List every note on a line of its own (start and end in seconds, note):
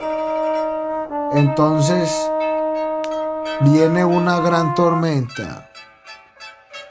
0.00 1.08 D#4
1.08 1.44 D4
1.44 4.32 D#4
4.32 5.03 F4